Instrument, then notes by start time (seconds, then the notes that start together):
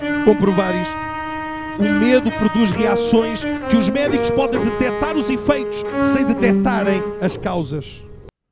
double bass
0.00 D4
0.44 D#4
1.81 D4
2.28 D#4
2.75 A#3
3.19 D#4
3.41 D4
3.61 C4
4.09 A#3
4.57 G#3
5.91 C#4
6.36 G3
6.83 G#3